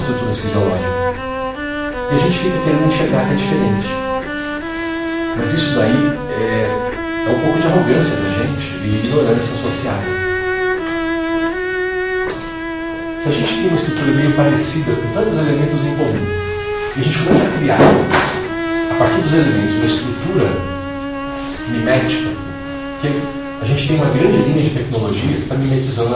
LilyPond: \new Staff \with { instrumentName = "cello" } { \time 4/4 \tempo 4 = 78 b8 a8 b8 c'8 d'8 b8 c'4 | g4 c'8 d'8 e'4 d'4 | b4 e'4 d'4 cis'4~ | cis'4 fis'4 e'4 fis'4 |
e'2 dis'4 e'4~ | e'4 gis'4 fis'2 | e'4 dis'4 cis'2 | dis'4 cis'2 b4 | }